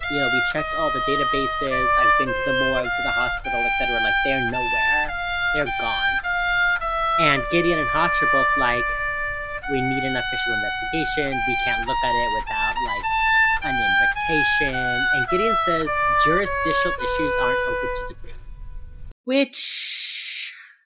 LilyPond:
\new Staff \with { instrumentName = "oboe" } { \time 4/4 \tempo 4 = 106 f''4 dis''2 d''4 | c''4 f''4 g''2 | a''4 f''4 g''4 f''4 | e''4 d''2.~ |
d''4 fis''2. | g''4 ais''4 a''8 ais''16 b''16 a''4 | g''4 gis''4 fis''4 e''4 | d''4 cis''4 b'2 | }